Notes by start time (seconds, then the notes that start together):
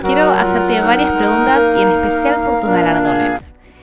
0.00 F#3 F#4 A#4 F#5
0.39 F4
0.77 D#4
1.12 G#3
1.53 A#3 F5
2.63 A#2 D4
3.03 G#4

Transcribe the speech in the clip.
Quiero hacerte varias preguntas y en especial por tus galardones.